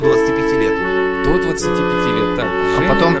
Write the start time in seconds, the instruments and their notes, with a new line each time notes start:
0.00 tuba A3, viola C#4, clarinet E4, oboe A4
0.78 tuba F#3, clarinet F#4
1.59 tuba F3, viola D4, clarinet G#4, oboe B4
2.39 tuba F#3, viola C#4, clarinet F#4, oboe A4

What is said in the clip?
25 лет. До 25 лет. Так, А Женя, потом ты